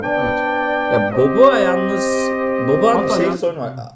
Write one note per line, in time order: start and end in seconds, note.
0.00 1.12 B3
0.00 1.11 D4
0.00 1.12 D5
0.00 1.11 G5
1.11 3.36 C4
1.11 3.36 G4
1.11 3.34 C5
1.11 3.33 D#5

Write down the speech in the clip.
Evet. Ya Boba yalnız Boba'nın Hatta şey yani- var.